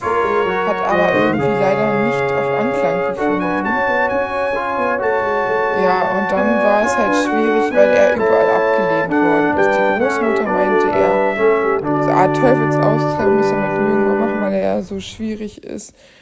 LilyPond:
<<
  \new Staff \with { instrumentName = "trumpet" } { \time 4/4 \tempo 4 = 132 cis''2 dis''4 f''4~ | f''2. fis''8 gis''8 | a''4 gis''2 a''4~ | a''2 gis''2 |
fis''4 gis''4 a''2 | fis''4 g''4 fis''8 e''8 d''4 | e''2 d''2~ | d''4 b'2. | }
  \new Staff \with { instrumentName = "horn" } { \time 4/4 ais'2 c''4 cis''4~ | cis''2. a'8 b'8 | cis''1~ | cis''2 d''4 cis''8 b'8 |
a'4 d''4 cis''2 | a'4 b'4 a'8 g'8 fis'4 | b'4 a'8 g'8 fis'2~ | fis'4 g'2. | }
  \new Staff \with { instrumentName = "trombone" } { \time 4/4 f'4 fis'2 gis'4~ | gis'2. fis'4~ | fis'2 f'4 fis'4~ | fis'2. f'4 |
fis'4 b'4 e'2 | d'2 cis'4 d'4~ | d'4 cis'4 d'2~ | d'1 | }
  \new Staff \with { instrumentName = "tuba" } { \time 4/4 ais8 gis8 fis4 f8 dis8 cis4~ | cis2 cis'4 d'4 | cis'8 b8 cis'4. b8 a8 gis8 | a8 gis8 fis4 b4 cis'8 d'8~ |
d'4 b4 a2 | d'4 g4 a4 b8 a8 | g4 a4 d2~ | d4 g2. | }
>>